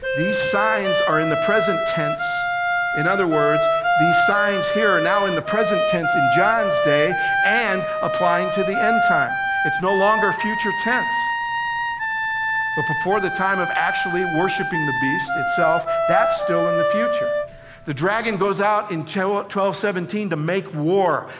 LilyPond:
\new Staff \with { instrumentName = "clarinet" } { \time 4/4 \tempo 4 = 110 c''4. d''8 e''2 | f''2 e''4 f''4 | d''2 dis''4 f''4 | d''4 g''4 dis''2 |
f''4 g''4 a''4 ais''4~ | ais''2 a''2 | g''2. a''4 | f''4 e''4 d''2 | }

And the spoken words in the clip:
These signs are in the present tense. In other words, these signs here are now in the present tense in John's day and applying to the end time. It's no longer future tense. But before the time of actually worshiping the beast itself, that's still in the future. The dragon goes out in 1217 to make war.